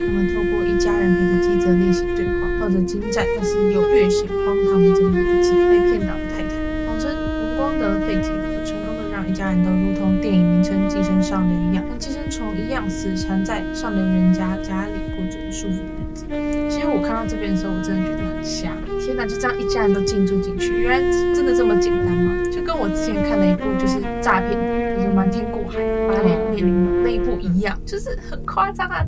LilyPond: \new Staff \with { instrumentName = "viola" } { \time 4/4 \tempo 4 = 70 f'2.~ f'8 ais'8 | gis'4 g'4 f'4 dis'4~ | dis'2. d'4~ | d'2 dis'2~ |
dis'2. d'4 | dis'2 g'2 | f'2~ f'8 dis'8 d'8 c'8 | ais2 a4 f4 | }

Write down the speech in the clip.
他们透过一家人陪着基泽练习对话，靠着精湛但是又略显荒唐的这个演技，还骗倒了太太。谎称文光得了肺结核，成功的让一家人都如同电影名称《寄生上流》一样，像寄生虫一样死缠在上流人家家里，过着舒服的日子。其实我看到这边的时候，我真的觉得很瞎。天哪，就这样一家人都进驻进去，原来真的这么简单吗？就跟我之前看了一部就是诈骗的，叫做《瞒天过海》。八点面临龙那一步一样，就是很夸张啊！